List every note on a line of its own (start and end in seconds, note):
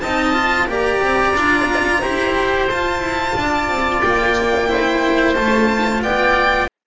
0.00 0.68 C4
0.00 0.68 D#5
0.00 0.67 A5
0.06 0.34 D#4
0.34 0.67 F4
0.68 1.01 A#3
0.68 1.34 G4
0.68 2.02 D5
0.68 2.69 A#5
1.01 1.33 C4
1.33 2.00 D4
1.33 2.01 F4
2.01 2.69 E4
2.01 2.68 G4
2.01 3.35 C5
2.69 4.67 F4
2.69 3.00 F4
2.69 4.00 A5
3.00 3.33 E4
3.36 3.68 D4
3.36 4.69 D5
3.68 4.01 C4
4.00 5.36 A#3
4.00 5.34 G5
4.67 5.34 E4
4.67 6.02 C5
5.34 6.02 A3
5.34 6.68 F4
5.34 6.01 A5
6.02 6.68 B3
6.02 6.68 D5
6.02 6.68 G5